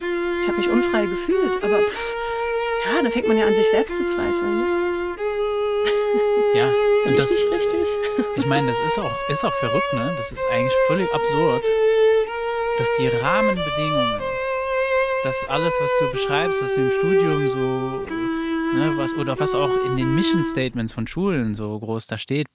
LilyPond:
\new Staff \with { instrumentName = "violin" } { \time 4/4 \tempo 4 = 93 f'2 fis'8 gis'8 ais'4~ | ais'4 a'4 f'2 | gis'1~ | gis'4 ais'4 cis''2 |
c''4 ais'4 a'4 ais'4~ | ais'8 c''8 d''4 c''2 | b'4 g'2. | e'2 fis'4 e'4 | }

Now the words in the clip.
Ich habe mich unfrei gefühlt, aber pff, ja, dann fängt man ja an, sich selbst zu zweifeln. Ne? Ja. Bin das, ich nicht richtig? Ich meine, das ist auch, ist auch verrückt, ne? Das ist eigentlich völlig absurd, dass die Rahmenbedingungen, dass alles, was du beschreibst, was du im Studium so, ne, was, oder was auch in den Mission Statements von Schulen so groß da steht,